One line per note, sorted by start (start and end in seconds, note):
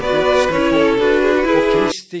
0.00 0.48 B3
0.00 0.51 F#4
0.00 0.72 B4
0.00 0.49 D5
0.50 0.98 C#4
0.50 0.99 E4
0.50 0.98 C#5
0.73 1.21 A4
0.98 1.44 D4
0.98 1.42 F#4
0.98 1.92 B4
1.21 1.33 G#4
1.35 1.46 F#4
1.42 1.66 E4
1.42 1.92 E4
1.42 1.92 G#4
1.72 1.92 D4